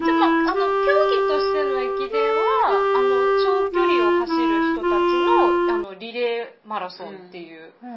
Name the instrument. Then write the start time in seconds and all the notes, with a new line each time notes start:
clarinet
0.00 E4
0.52 G4
2.10 A4
2.67 G4
3.71 F4
4.25 E4
4.80 F4